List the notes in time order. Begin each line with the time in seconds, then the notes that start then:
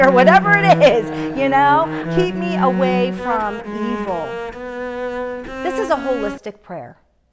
0.00 F#3
0.43 E3
0.90 D#3
1.36 C#3
1.82 D#3
2.04 E3
2.27 F#3
3.17 B3
3.41 A#3
3.64 G#3
4.08 A#3
4.53 B3
5.47 C4
5.92 C#4